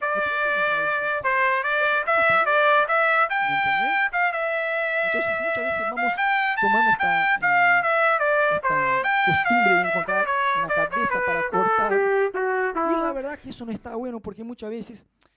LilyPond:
\new Staff \with { instrumentName = "trumpet" } { \time 4/4 \tempo 4 = 146 d''2. c''4 | d''4 e''4 d''4 e''4 | g''2 f''8 e''4.~ | e''2~ e''8 f''8 g''4 |
a''4 g''4 f''4 e''4 | d''4 c''4 g''4 f''4 | e''8 d''8 cis''4 d''8 cis''8 b'4 | a'4 g'4 fis'4 e'4 | }